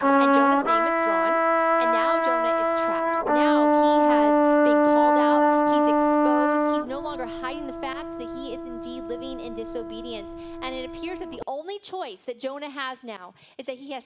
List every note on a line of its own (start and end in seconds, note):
0.01 0.65 C#4
0.65 3.25 E4
3.27 6.84 D4
6.84 11.40 E4